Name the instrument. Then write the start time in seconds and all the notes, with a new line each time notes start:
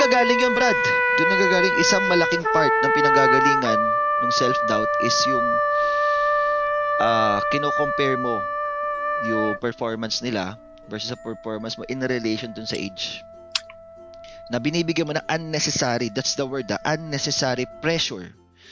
trumpet
0.00 B4
2.43 A4
3.64 D5
9.61 E5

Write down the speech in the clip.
gagaling 'yon, Brad. Doon ang gagaling isang malaking part ng pinanggagalingan ng self-doubt is yung uh, kino-compare mo yung performance nila versus sa performance mo in relation dun sa age. Na binibigyan mo ng unnecessary, that's the word, the unnecessary pressure